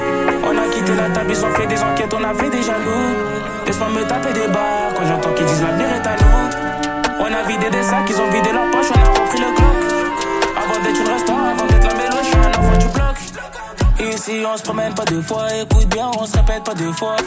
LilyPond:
<<
  \new Staff \with { instrumentName = "flute" } { \time 4/4 \tempo 4 = 148 cis''2. dis''4 | f''4 dis''2.~ | dis''4.~ dis''16 e''2 fis''16~ | fis''8. d''4 e''4 fis''4~ fis''16~ |
fis''2 g''4 ais''4 | a''4 ais''4 g''4 a''4 | ais''2 a''2~ | a''4 g''4. f''4. | }
  \new Staff \with { instrumentName = "trumpet" } { \time 4/4 gis'4 ais'2~ ais'8 c''8 | cis''4 c''2.~ | c''4.~ c''16 cis''2~ cis''16~ | cis''8. b'4 a'2~ a'16~ |
a'2 ais'8 c''8 d''4 | dis''4 d''4 c''2 | d''4 c''2. | d''2 c''2 | }
  \new Staff \with { instrumentName = "viola" } { \time 4/4 f'2 fis'2 | gis'1~ | gis'2.~ gis'8. fis'16~ | fis'4.~ fis'16 e'4 d'4~ d'16~ |
d'2. g'4~ | g'4 f'4 g'4 f'4~ | f'4 g'4 f'2~ | f'2 e'4 a'4 | }
  \new Staff \with { instrumentName = "cello" } { \time 4/4 cis'4 ais4 fis8 f8 dis4 | cis4 gis2.~ | gis4.~ gis16 cis'2 ais16~ | ais8. b4 cis'4 d'4~ d'16~ |
d'2 ais8 a8 g4 | c'4 d'4 e'4 dis'4 | d'4 e'4 f'4. e'8 | d'8 c'8 ais4 c'4 f4 | }
>>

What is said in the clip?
On a quitté la table, ils ont fait des enquêtes, on a fait des jaloux. Laisse-moi me taper des barres quand j'entends qu'ils disent l'avenir est à nous. On a vidé des sacs, ils ont vidé leurs poches, on a repris le Glock. Avant d'être une restaurant, avant d'être la mélo, je suis un enfant du bloc. Ici on se promène pas deux fois, écoute bien, on se répète pas deux fois.